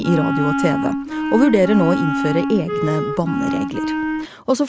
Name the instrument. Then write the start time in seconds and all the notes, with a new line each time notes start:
clarinet
0.00 C#4
1.05 D#4
1.60 C#4
2.65 G#4
3.22 C#4
3.70 D#4